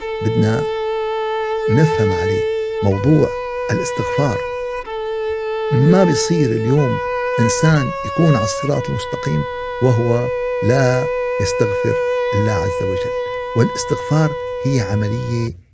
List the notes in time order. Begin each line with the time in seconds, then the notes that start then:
0.00 A4
2.91 B4
4.84 A4
6.77 B4
7.75 C#5
8.72 B4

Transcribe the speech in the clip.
بدنا نفهم عليه. موضوع الاستغفار. ما بيصير اليوم إنسان يكون على الصراط المستقيم وهو لا يستغفر الله عز وجل. والاستغفار هي عملية